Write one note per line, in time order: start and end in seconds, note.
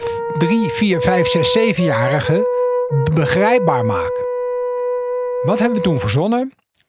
0.00 0.89 A#4
0.89 1.76 B4
1.76 2.20 C#5
2.22 2.89 B4
2.89 3.11 A#4
3.11 6.22 B4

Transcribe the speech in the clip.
3, 4, 5, 6, 7-jarigen begrijpbaar maken. Wat hebben we toen verzonnen?